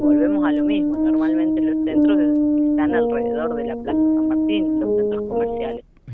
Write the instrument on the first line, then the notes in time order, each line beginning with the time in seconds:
tuba
0.00 D4
0.92 D#4
1.92 D4
2.89 A#3
3.88 D#4
4.82 G#3
5.31 A#3